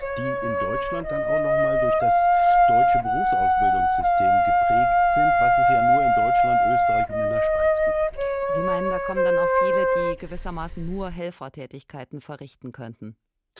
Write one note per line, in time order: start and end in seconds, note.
0.00 1.02 C#5
1.02 2.00 D#5
2.00 3.01 F5
3.01 4.02 F#5
4.02 7.07 F5
7.08 8.09 D#5
8.15 9.15 C#5
9.15 10.16 C5